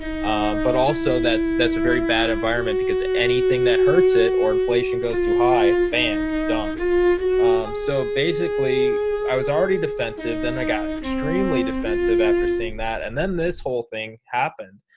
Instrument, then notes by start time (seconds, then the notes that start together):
viola
0.00 D#4
0.86 E4
2.55 F#4
5.11 F4
5.91 D#4
6.78 F4
7.19 F#4
7.64 G#4
10.18 D#4
11.02 C4
11.85 F4